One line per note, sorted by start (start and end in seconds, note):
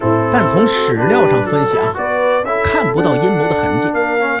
0.00 0.50 A2
0.00 0.95 C4
0.00 0.72 E4
0.00 0.96 A4
0.50 0.96 A3
0.74 0.96 F#4
0.95 1.44 G3
0.95 1.69 D4
0.95 1.45 G4
0.95 1.46 B4
1.44 1.94 F#3
1.44 1.95 A4
1.72 1.94 E4
1.94 2.43 B3
1.94 2.43 F#4
1.94 2.46 B4
1.94 2.45 D5
2.43 2.92 C#4
2.43 2.96 E4
2.43 3.93 A4
2.43 2.94 E5
2.96 3.93 D4
2.96 4.19 D4
2.96 3.94 F#5
3.93 4.39 A#3
3.93 4.39 A#4
3.93 4.39 F5
4.19 4.39 C#4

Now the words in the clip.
但从史料上分析啊，看不到阴谋的痕迹。